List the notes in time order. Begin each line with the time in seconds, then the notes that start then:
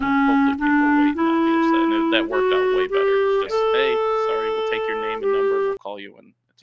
0.00 C#4
0.58 D4
1.14 E4
2.29 F#4
2.88 G4
3.48 A4
5.20 G4